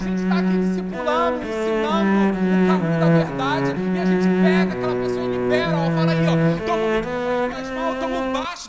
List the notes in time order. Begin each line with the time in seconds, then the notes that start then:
0.00 F#3
0.94 B3
1.43 A3
1.89 G3
2.33 F#3
2.80 E3
3.28 C#3
3.75 F#3
4.69 B2
5.64 E3
6.59 A3
7.03 B3
7.52 C4